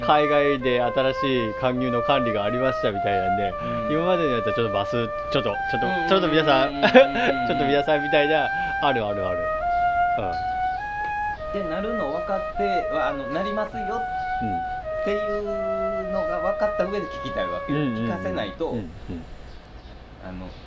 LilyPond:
\new Staff \with { instrumentName = "flute" } { \time 4/4 \tempo 4 = 103 d''4 c''2 d''4 | dis''4 f''4 d''2~ | d''4. g''4 dis''4 f''8~ | f''4. g''2 dis''8~ |
dis''8 f''4 fis''4 gis''4 dis''8~ | dis''4. f''8 dis''8 cis''4 fis''8~ | fis''4. dis''4 e''4 dis''8~ | dis''4 cis''2. | }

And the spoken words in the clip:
海外で新しい勧誘の管理がありましたみたいなんで、うん。今までのやつはちょっとバスちょっとちょっとうん。うんうんうんちょっと皆さんうん。ちょっと皆さんみたいなあるあるある。ってなるの分かってはあのなりますよ。うん。うんっていうのが分かった上で聞きたいわけよ、うんうんうん。聞かせないと、うんうん。あの